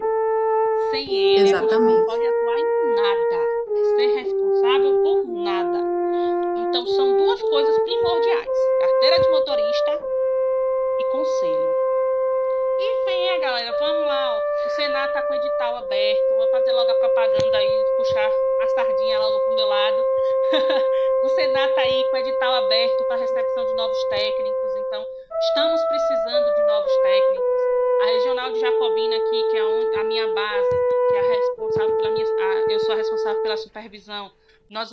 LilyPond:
\new Staff \with { instrumentName = "horn" } { \time 4/4 \tempo 4 = 57 a'4 g'8 a'8 ais'4. gis'8 | g'4 f'4. g'8 a'8 ais'8 | c''4 d''8 c''2~ c''8~ | c''4 d''2 c''4~ |
c''1~ | c''1 | e''4 d''8 c''8 b'4 a'4~ | a'4 b'4 a'2 | }